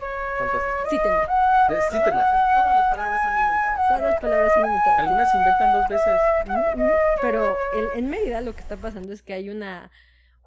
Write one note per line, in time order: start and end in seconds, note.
0.00 0.84 C#5
0.84 1.26 D#5
1.27 1.68 F#5
1.68 1.89 D#5
1.91 2.10 E5
2.10 2.95 F#5
2.97 3.76 G#5
3.76 3.97 F#5
3.98 4.19 E5
4.22 4.63 D#5
4.63 5.04 G#5
5.04 5.89 F#5
5.91 6.44 E5
6.47 6.55 F#5
6.55 6.76 E5
6.76 7.17 D#5
7.17 8.01 C#5